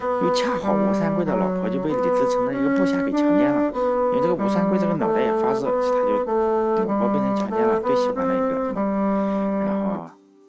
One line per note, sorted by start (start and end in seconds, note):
0.00 0.61 B3
0.62 1.24 G3
1.25 1.88 F#3
1.88 2.50 B3
2.50 3.11 C#4
3.11 3.72 D4
3.72 4.35 B3
4.37 4.98 G3
4.98 5.61 A3
5.64 6.25 B3
6.25 6.86 A3
6.86 7.48 G3
7.49 7.80 A3
7.82 8.13 B3
8.14 8.74 C4
8.74 9.99 G3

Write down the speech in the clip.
又恰好吴三桂的老婆就被李自成的一个部下给强奸了。因为这个吴三桂这个脑袋也发热，他就老婆被人强奸了，最喜欢的一个是吗？然后